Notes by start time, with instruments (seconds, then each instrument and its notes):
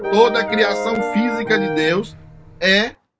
0.00 tuba G3, trombone D#4, horn A#4, trumpet G5
0.47 tuba G#3, horn C5, trumpet F5
0.95 tuba A#3, trombone D4, horn A#4
1.45 tuba D#3, trombone A#3, trumpet G5